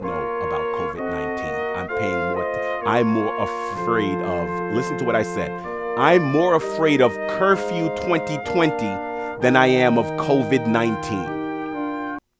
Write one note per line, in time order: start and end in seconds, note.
0.00 0.96 A#3
0.00 0.96 F4
0.00 0.94 A#4
0.00 0.96 C#5
0.95 1.42 C4
0.95 1.88 F#4
0.95 1.40 A4
0.95 1.88 D#5
1.40 1.88 A#3
1.40 1.87 A#4
1.88 2.80 A3
1.88 6.57 F4
1.88 2.81 C5
1.88 2.35 F5
2.35 2.81 D#5
2.80 3.74 A#3
2.80 3.74 A#4
2.80 3.75 C#5
3.74 5.63 F3
3.74 5.62 A4
3.74 5.63 C5
5.63 6.58 A#3
5.63 7.50 A#4
5.63 6.57 D5
6.58 7.50 G3
6.58 8.43 D#4
6.58 7.50 D#5
7.50 8.43 G#3
7.50 8.44 C5
7.50 9.38 F5
8.43 9.37 A#3
8.43 9.37 D4
8.43 12.19 A#4
9.38 11.25 D#3
9.38 10.81 D#4
9.38 12.19 G5
10.82 11.25 F4
11.25 11.72 D#4
11.25 11.72 G4
11.72 12.19 D4
11.72 12.19 F4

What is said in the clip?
know about COVID 19. I'm paying more, t- I'm more afraid of, listen to what I said, I'm more afraid of curfew 2020 than I am of COVID 19.